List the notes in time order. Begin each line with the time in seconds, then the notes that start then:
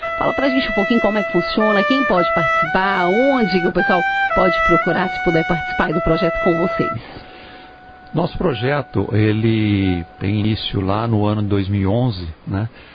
0.01 E5
1.59 D5
2.16 E5
2.65 F#5
3.77 G5
4.30 E5
4.82 F#5
5.91 E5
6.97 F#5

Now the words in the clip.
Fala pra gente um pouquinho como é que funciona, quem pode participar, onde o pessoal pode procurar se puder participar do projeto com vocês. Nosso projeto, ele tem início lá no ano de 2011, né?